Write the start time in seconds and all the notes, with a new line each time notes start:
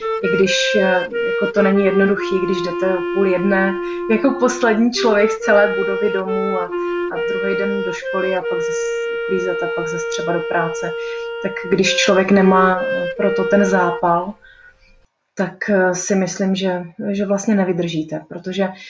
0.00 A4
0.22 A#4
0.44 C5
1.10 A#4
1.53 A4
1.73 G4
2.16 F4
4.94 G4
5.16 A4
5.39 A#4
6.24 A4
6.68 F4
7.11 A#4
8.01 C5
8.41 A#4
11.82 C5
12.28 G4
12.73 C5
13.16 A#4